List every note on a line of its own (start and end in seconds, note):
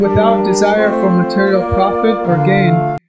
0.00 0.73 G3
0.00 0.74 D4
0.00 0.75 G4
0.00 0.76 A#4
0.73 1.48 A3
0.73 1.49 C4
0.73 2.98 F4
0.73 1.51 C5
1.50 2.25 A#3
1.50 2.61 A#3
1.50 2.25 D5
2.25 2.98 D3
2.25 2.98 F5
2.61 2.98 A3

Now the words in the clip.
without desire for material profit or gain